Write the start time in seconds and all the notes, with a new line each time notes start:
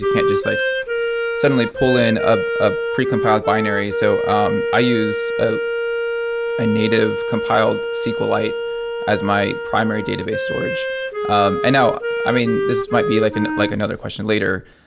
0.01 G4
0.42 C5
0.86 A#4
1.74 C5
2.16 A#4
3.01 G4
3.41 A4
3.88 A#4
10.30 C5
11.12 G#4
11.99 A#4
12.43 G4
12.87 G#4
13.29 D#4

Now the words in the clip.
you can't just like suddenly pull in a, a precompiled binary. So um, I use a a native compiled SQLite as my primary database storage. Um, and now, I mean, this might be like an, like another question later.